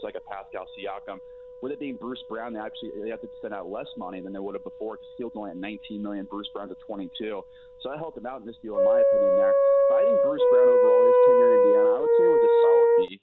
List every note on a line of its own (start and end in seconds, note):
0.00 8.73 B4
8.73 10.37 C#5
10.37 11.99 B4
11.99 13.08 A#4